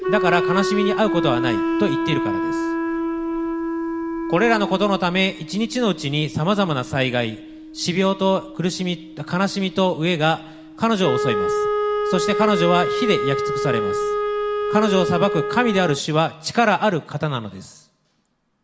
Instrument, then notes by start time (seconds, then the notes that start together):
clarinet
0.00 F#4
1.02 E4
5.01 D#4
11.00 G#4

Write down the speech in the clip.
だから悲しみに遭うことはない。と言っているからです。これらのことのため、一日のうちに様々な災害、死病と苦しみ、悲しみと飢えが彼女を襲います。そして彼女は火で焼き尽くされます。彼女を裁く神である主は力ある方なのです。